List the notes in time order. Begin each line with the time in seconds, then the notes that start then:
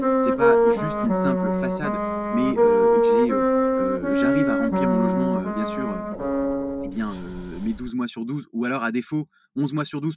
0.00 C4
0.39 A#3
0.75 G#3
1.07 F#3
1.82 G#3
2.55 A#3
3.27 C4
4.01 C#4
4.71 F#3
5.43 G#3
6.17 C#3